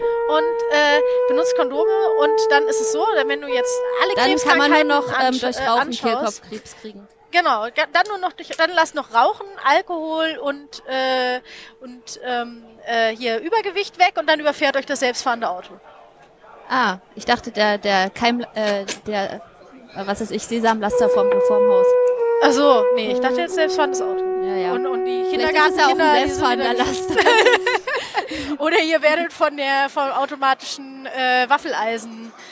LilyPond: \new Staff \with { instrumentName = "horn" } { \time 4/4 \tempo 4 = 69 ais'4 b'4 a'2 | b'2 a'2~ | a'1~ | a'1~ |
a'1~ | a'1 | b'4. ais'8 b'8 b8 fis'4~ | fis'1 | }